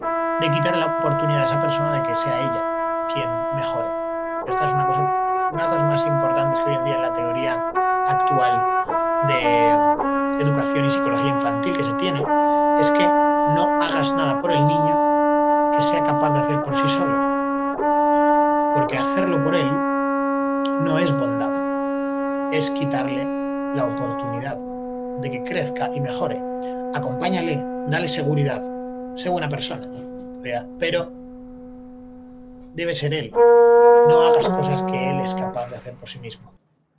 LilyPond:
\new Staff \with { instrumentName = "trombone" } { \time 4/4 \tempo 4 = 54 e'1 | fis'4 e'2 fis'4 | e'8 d'8 cis'2 d'4~ | d'8 cis'8 d'2 cis'4 |
d'4 cis'2.~ | cis'2 b2~ | b1~ | b2 ais4 fis4 | }